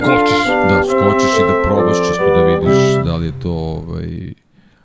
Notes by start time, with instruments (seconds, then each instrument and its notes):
0.00 tuba D4, trombone F4, horn A4, trumpet F5
0.45 tuba B3, trombone D4, horn G4
0.87 trombone C4, tuba C4, trumpet E5
1.33 tuba A3, horn A4
1.75 tuba F3, trumpet D5
2.16 tuba G3, trombone B3, horn G4
2.64 tuba C3, trombone G3, trumpet E5